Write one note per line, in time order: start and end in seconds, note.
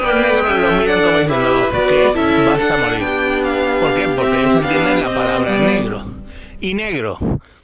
0.00 0.46 B3
0.00 0.45 B4
0.00 0.43 D5
0.00 0.85 G5
0.44 0.86 C#4
0.44 1.27 A4
0.44 0.86 E5
0.85 1.27 D4
0.85 1.29 D5
0.85 1.28 F#5
1.27 1.70 E4
1.27 1.70 G4
1.27 2.13 B4
1.27 1.71 E5
1.71 2.16 B3
1.71 2.14 F#4
1.71 2.15 D5
2.13 2.59 C#4
2.13 2.57 E4
2.13 2.99 A4
2.13 2.58 E5
2.58 4.17 D4
2.58 2.99 D4
2.58 2.99 F#5
2.99 4.17 B3
2.99 3.42 G5
3.05 5.95 G4
3.44 4.19 F5
4.17 4.59 C4
4.17 4.60 C4
4.17 4.61 E5
4.61 5.04 B3
4.61 5.05 D4
4.61 5.03 F5
5.03 5.46 C4
5.03 5.47 C4
5.03 5.45 D#5
5.45 5.89 G3
5.45 5.90 B3
5.45 5.88 D5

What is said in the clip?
los negros lo miran como diciendo, ¿qué? Vas a morir. ¿Por qué? Porque ellos entienden la palabra negro. Y negro,